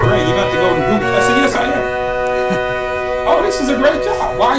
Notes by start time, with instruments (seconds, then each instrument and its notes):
0.00 double bass B2, cello F#4, violin B4, clarinet D#5
0.50 double bass B3
0.78 clarinet E5
1.00 double bass A#3, violin C#5, clarinet F#5
1.52 double bass B3, violin B4, clarinet D#5